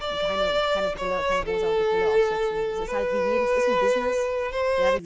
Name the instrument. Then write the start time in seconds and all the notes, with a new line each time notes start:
violin
0.00 D5
0.97 C#5
1.45 A4
2.87 B4
4.52 C5